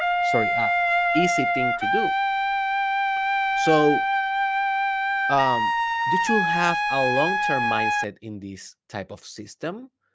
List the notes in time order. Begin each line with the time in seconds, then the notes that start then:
0.00 F5
1.80 G5
5.38 A#5
6.26 G#5